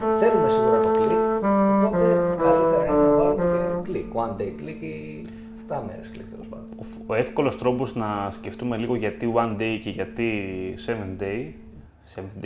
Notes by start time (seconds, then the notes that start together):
0.00 A3
1.41 G3
1.91 F3
2.36 E3
2.86 D3
3.37 F3
3.81 A3